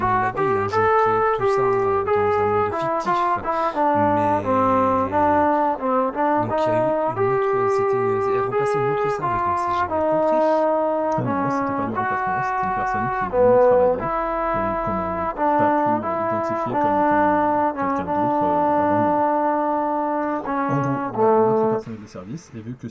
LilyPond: \new Staff \with { instrumentName = "trombone" } { \time 4/4 \tempo 4 = 88 fis'8 g'8 a'4 g'4 gis'4 | e'8 f'8 e'8 d'4 c'4 d'8~ | d'8 c'8 d'8 dis'4 g'4.~ | g'8 gis'4 f'4 dis'4.~ |
dis'8 cis'4 fis'2 b8~ | b8 e'2 d'4 e'8~ | e'8 d'4. cis'8 d'4.~ | d'2 cis'4 a4 | }